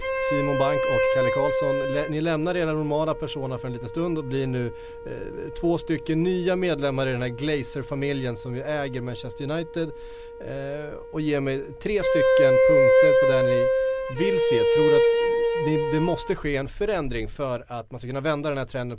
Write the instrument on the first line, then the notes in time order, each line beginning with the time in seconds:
violin
0.00 C5
2.12 A#4
12.00 C5
14.14 A#4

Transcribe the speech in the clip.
Simon Bank och Kalle Karlsson, ni lämnar era normala personer för en liten stund och blir nu eh, två stycken nya medlemmar i den här Glazer-familjen som ju äger Manchester United. Eh, och ger mig tre stycken punkter på där ni vill se, tror att ni, det måste ske en förändring för att man ska kunna vända den här trenden